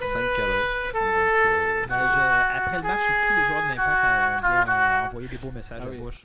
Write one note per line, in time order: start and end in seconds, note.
0.00 0.93 B4
0.93 1.87 A4
1.89 2.82 F#4
2.82 3.76 G#4
3.76 4.41 F#4
4.41 4.65 F4
4.66 5.13 F#4